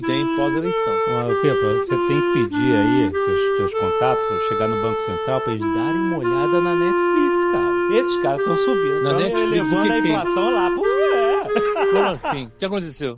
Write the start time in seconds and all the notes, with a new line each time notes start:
0.00 E4
0.62 A4
1.26 G4
1.86 F4
2.49 D4
3.11 G4
3.71 A4
5.59 E4
6.21 F4
8.34 G4
9.31 F4
9.57 D#4
10.21 F4
10.80 G4
11.45 G#4
11.77 G4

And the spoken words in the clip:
vem, pós-eleição. Pepa, você tem que pedir aí teus, teus contatos, chegar no Banco Central para eles darem uma olhada na Netflix, cara. Esses caras estão subindo, Netflix, elevando a inflação tem? lá. Pô, é. Como assim? O que aconteceu?